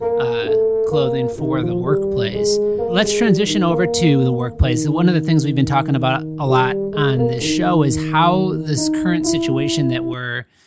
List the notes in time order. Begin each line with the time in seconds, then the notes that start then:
0.00 A#3
0.46 A3
0.91 A#3
1.38 D#3
1.61 F3
1.85 G3
2.33 G#3
2.78 A#3
3.02 G#3
3.24 G3
3.46 D#3
3.69 A#3
4.60 D#3
6.47 G3
6.91 G#3
7.16 A#3
7.40 D#3
8.77 D#4
9.24 E4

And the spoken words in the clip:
uh, clothing for the workplace. Let's transition over to the workplace. One of the things we've been talking about a lot on this show is how this current situation that we're